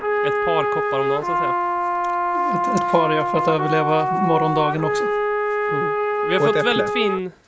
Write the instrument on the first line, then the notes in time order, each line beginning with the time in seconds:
trombone
0.00 G#4
1.21 F4
3.57 F#4
4.78 G#4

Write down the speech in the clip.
ett par koppar om dagen så att säga. Ett, ett par ja, för att överleva morgondagen också. Vi har Och fått väldigt fin...